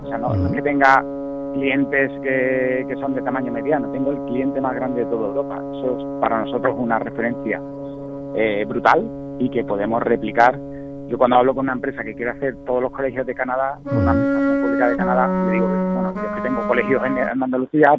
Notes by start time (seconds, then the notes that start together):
0.00 C#3
13.84 C#4
14.97 F#3
16.14 G#3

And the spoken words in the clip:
O sea, no es que tenga clientes que, que son de tamaño mediano, tengo el cliente más grande de toda Europa. Eso es para nosotros una referencia eh, brutal y que podemos replicar. Yo cuando hablo con una empresa que quiere hacer todos los colegios de Canadá, con la Administración Pública de Canadá, le digo que, bueno, yo que tengo colegios en, Andalucía,